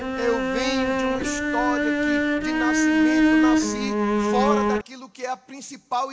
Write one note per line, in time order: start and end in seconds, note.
0.00 1.20 C4
1.22 2.42 D4
2.42 3.62 D#4
3.62 4.81 G#3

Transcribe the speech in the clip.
Eu venho de uma história que de nascimento nasci fora daquilo que é a principal